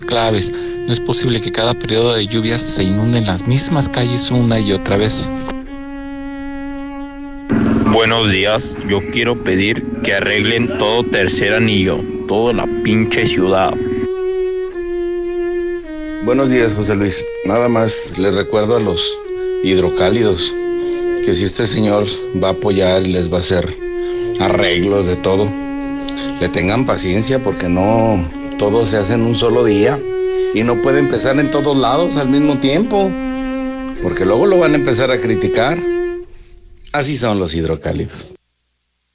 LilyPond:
\new Staff \with { instrumentName = "viola" } { \time 4/4 \tempo 4 = 53 f'2 dis'4 cis'4 | c'4 cis'2 gis'4~ | gis'4 fis'2 f'4 | fis'4 f'4 dis'4 ais'4 |
gis'4 fis'4 f'4 fis'4~ | fis'4 f'4 cis'2 | c'4 cis'4 gis'8 fis'8 f'8 dis'8 | cis'4 c'4 f'4 fis'8 f'8 | }